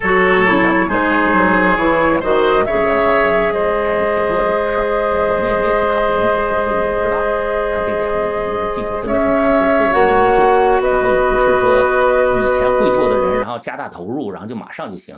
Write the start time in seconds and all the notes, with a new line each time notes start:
0.00 F#3 F#4 A4 C#5
0.47 E4
0.87 G#3 D#4 G#4 C5
1.33 F#3
1.76 E3 E4 C#5
2.20 D#3 F#4 C5 D#5
2.65 C#3 G#4 C#5 E5
3.50 G#3 C5 D#5
9.04 C#4 C#5 E5
9.91 A#3 F#4 F#5
10.80 B3 B4 D#5